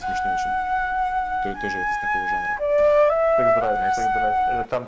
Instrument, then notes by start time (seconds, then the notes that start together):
flute
0.00 F#5
1.54 G#5
2.58 D5
3.09 E5
3.61 F#5